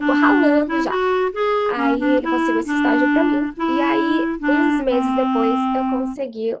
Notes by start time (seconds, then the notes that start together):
0.00 D4
0.66 E4
0.87 F#4
1.32 G#4
1.75 C#4
1.98 D4
2.22 E4
2.64 D4
3.56 E4
4.39 D4
4.88 C4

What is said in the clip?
tô ralando já. Aí ele conseguiu esse estágio para mim. E aí, uns meses depois, eu consegui